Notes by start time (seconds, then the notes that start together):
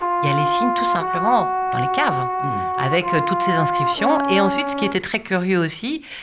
0.00 F4
1.00 F#4
3.00 F4
3.97 C#4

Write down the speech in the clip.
Il y a les signes tout simplement dans les caves, hmm. avec euh, toutes ces inscriptions. Et ensuite, ce qui était très curieux aussi,